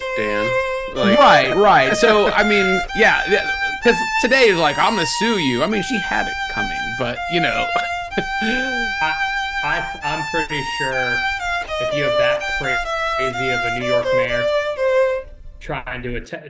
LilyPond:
\new Staff \with { instrumentName = "violin" } { \time 4/4 \tempo 4 = 126 c''2 d''4 dis''4~ | dis''4 f''4 g''2 | a''4 ais''2. | g''2. f''4~ |
f''4 g''2.~ | g''4 a''4 ais''4 g''4 | f''8 dis''8 d''4 g''8 f''8 e''4 | f''4 d''8 c''8 d''4 c''4 | }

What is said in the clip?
Dan? Like, right right so i mean yeah because today is like i'm gonna sue you i mean she had it coming but you know I I I'm pretty sure if you have that crazy of a New York mayor trying to atta-